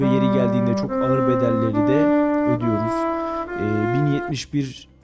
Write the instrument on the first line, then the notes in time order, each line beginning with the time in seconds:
bassoon
0.00 G3
0.87 C4
1.72 D4
2.60 E4
3.46 F4